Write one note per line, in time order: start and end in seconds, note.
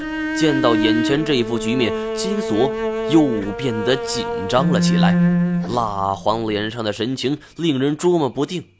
0.00 1.13 D#4
1.16 3.42 A3
3.43 4.56 A#3
4.57 5.71 F3